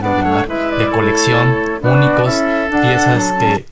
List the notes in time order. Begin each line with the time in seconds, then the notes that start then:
0.00 B3 D4 D5 F#5
0.22 A3 C#5
0.46 G#3 E4 B4 E5
0.70 D5
0.90 A3 A4 C#5
1.79 B3 D4 F#4 D5
2.22 C#4 E4 A4 E5
2.67 D4 F#5
3.13 F#3 A5
3.34 C#4